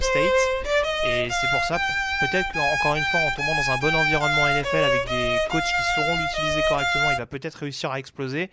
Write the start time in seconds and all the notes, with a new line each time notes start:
0.00 C5
0.64 D5
0.83 D#5
1.29 F5
1.72 G5
2.53 G#5
2.94 G5
3.38 G#5
3.80 G5
4.20 F5
4.63 C#5
5.06 D#5
5.50 F5
6.33 D#5
6.78 F5